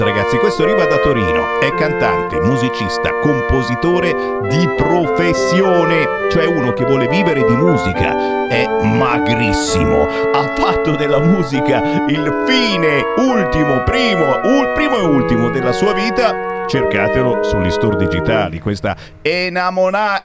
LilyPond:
<<
  \new Staff \with { instrumentName = "trumpet" } { \time 4/4 \tempo 4 = 104 d''4 dis''4 d''4 c''4 | d''2.~ d''8. e''16~ | e''8. f''8 e''8 d''2 e''16~ | e''4~ e''16 f''8 g''2 fis''16~ |
fis''8. e''2.~ e''16 | fis''4 b'4 cis''4 dis''4 | e''4 dis''4 cis''2~ | cis''4 dis''4 b'4 ais'4 | }
  \new Staff \with { instrumentName = "horn" } { \time 4/4 ais'4 c''4 ais'4 a'4 | ais'2~ ais'8. g'4~ g'16~ | g'8. c''2 b'4~ b'16~ | b'8. a'4 g'4 a'4~ a'16~ |
a'1~ | a'4 gis'4 ais'4 b'4 | cis''4 b'2 ais'4~ | ais'2~ ais'8 gis'4 g'8 | }
  \new Staff \with { instrumentName = "trombone" } { \time 4/4 f'1~ | f'2.~ f'8. e'16~ | e'16 d'8 c'4 a'4 g'4 e'16~ | e'16 d'8 c'4 d'4 a4 d'16~ |
d'8. cis'2.~ cis'16 | d'4 e'2 fis'4~ | fis'2 gis'4 fis'4~ | fis'4 dis'2. | }
  \new Staff \with { instrumentName = "tuba" } { \time 4/4 ais4 a4 ais4 f4 | ais2~ ais8. b4 c'16~ | c'16 b8 a8 g8 fis4 g4 gis16~ | gis8. a4 b4 cis'4 d'16~ |
d'8. a2.~ a16 | d'2 cis'4 b4 | ais4 b4 e4 fis4~ | fis4 g4 gis4 dis4 | }
>>